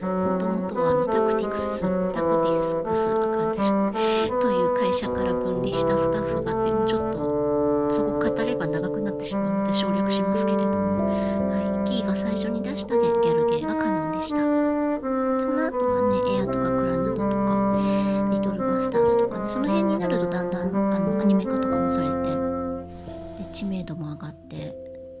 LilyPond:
\new Staff \with { instrumentName = "bassoon" } { \time 4/4 \tempo 4 = 84 fis4 b8 a8 gis8 fis8 e4 | a4 g8 a8 b4 b,4 | e4 a4 d2~ | d4 g2.~ |
g2 ais4 dis'4 | d'4 c'4 b4 c'4 | g2 c'8 ais8 gis8 g8 | f4 g4 c'2 | }